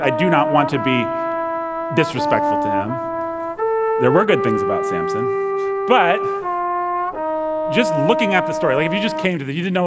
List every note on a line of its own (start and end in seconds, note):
0.00 0.71 D#4
0.72 2.15 E4
2.16 2.86 D4
2.86 3.57 E4
3.57 4.27 A4
4.27 6.42 G4
6.42 7.13 F4
7.14 9.27 D#4